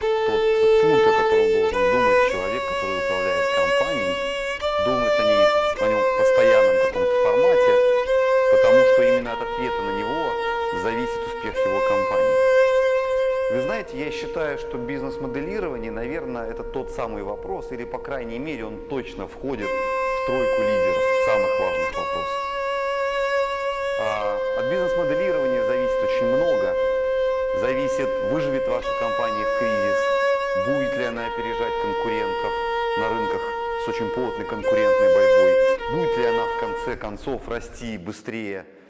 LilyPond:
\new Staff \with { instrumentName = "violin" } { \time 4/4 \tempo 4 = 52 a'4. b'8 cis''2 | d''4 c''4 b'4 c''4 | ais'2 c''2 | ais'1~ |
ais'4 c''2 cis''4~ | cis''4 c''2.~ | c''4 cis''2 ais'4~ | ais'2 c''4 ais'4 | }